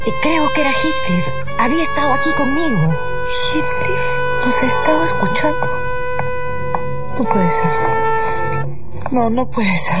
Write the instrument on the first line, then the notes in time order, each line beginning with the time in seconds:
oboe
0.00 C5
1.46 C#5
2.88 B4
7.23 A4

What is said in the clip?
Y creo que era Heathcliff. Había estado aquí conmigo. ¿Heathcliff nos ha estado escuchando? No puede ser. No, no puede ser.